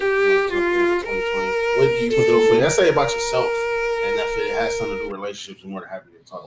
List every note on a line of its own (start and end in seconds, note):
0.00 0.50 G4
0.50 1.02 F4
1.04 2.09 A#4
2.09 2.61 A4
2.62 5.10 A#4